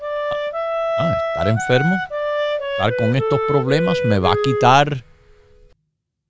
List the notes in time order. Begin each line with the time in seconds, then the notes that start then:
0.00 D5
0.52 E5
1.55 F#5
2.09 D5
2.59 C#5
2.88 B4
3.17 A4
3.65 B4
4.20 G#4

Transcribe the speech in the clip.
ah, estar enfermo, estar con estos problemas me va a quitar